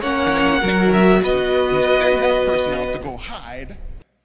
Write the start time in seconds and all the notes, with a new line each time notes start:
0.00 A#3 C#4 C#5 F#5
0.61 F#3 F#4 A#4
0.92 E5
1.22 B3 B4 D#5